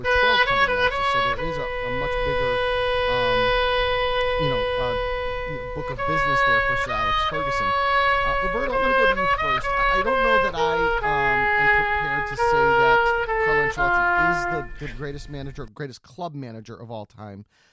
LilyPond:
\new Staff \with { instrumentName = "oboe" } { \time 4/4 \tempo 4 = 131 b'4 cis''8 b'8 cis''4 b'4~ | b'1~ | b'1~ | b'4 cis''2 dis''4 |
cis''2. c''4 | cis''8 dis''8 cis''4 c''4 ais'4 | gis'2. ais'4~ | ais'4 a'4 f'2 | }